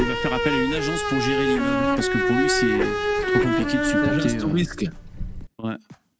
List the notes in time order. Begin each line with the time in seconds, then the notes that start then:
0.00 A#4
0.77 G#4
1.57 C#4
1.98 F#4
2.82 G#4
3.22 F#4
3.43 E4
3.62 D4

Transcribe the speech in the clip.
il va faire appel à une agence pour gérer l'immeuble parce que pour lui, c'est trop compliqué de supporter. L'agence risque. Ouais.